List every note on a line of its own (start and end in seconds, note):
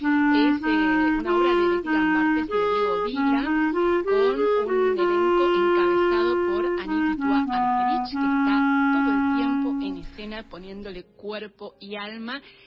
0.00 0.59 D4
0.59 1.22 D#4
1.24 1.82 F4
1.82 2.45 D#4
2.47 3.10 G#4
3.11 3.42 C#4
3.42 3.72 D#4
3.72 4.03 F4
4.03 4.34 G4
4.34 4.66 G#4
4.66 4.95 F#4
4.95 6.83 F4
6.83 7.14 D#4
7.16 7.45 C#4
7.45 8.07 B3
8.11 9.99 C#4